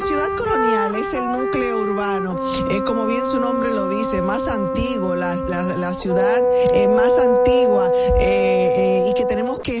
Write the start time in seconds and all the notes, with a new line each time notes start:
0.00 G4
0.45 A4
0.93 G4
1.15 F#4
1.37 G4
2.30 C4
6.04 B3